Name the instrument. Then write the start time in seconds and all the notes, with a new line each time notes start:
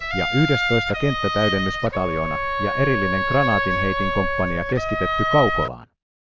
oboe
0.00 F5
0.93 D#5
1.92 C#5
4.76 D#5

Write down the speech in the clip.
ja 11. kenttätäydennyspataljoona ja erillinen granaatinheitin komppania keskitetty Kaukolaan.